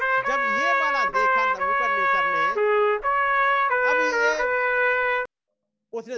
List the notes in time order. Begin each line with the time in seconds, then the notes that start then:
0.00 C5
0.23 C#5
1.13 C5
1.58 C#5
2.55 G#4
3.02 C#5
3.69 B4
4.12 A#4
4.38 B4